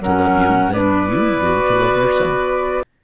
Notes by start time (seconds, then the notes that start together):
0.00 F#3 C#4 A#4 F#5
0.72 B3 D4 B4 D5
1.07 E4
1.41 F#4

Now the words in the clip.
to love you than you do to love yourself.